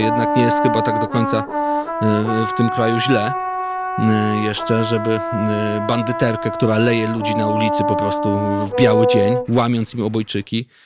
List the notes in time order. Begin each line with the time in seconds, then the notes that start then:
0.00 D4
1.09 C#4
1.50 D4
1.85 E4
2.26 F#4
4.57 E4
7.18 D4
8.69 B3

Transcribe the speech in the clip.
Jednak nie jest chyba tak do końca e, w tym kraju źle. Y, jeszcze, żeby y, bandyterkę, która leje ludzi na ulicy po prostu w biały dzień, łamiąc im obojczyki,